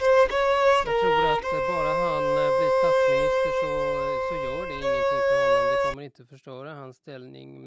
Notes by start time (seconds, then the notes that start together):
0.00 C5
0.30 C#5
0.85 A#4
1.42 C5
4.81 C#5